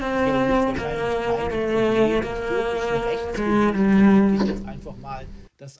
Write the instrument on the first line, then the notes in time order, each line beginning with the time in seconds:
cello
0.00 C4
0.77 A#3
1.50 A3
2.23 A#3
3.36 G#3
3.73 G3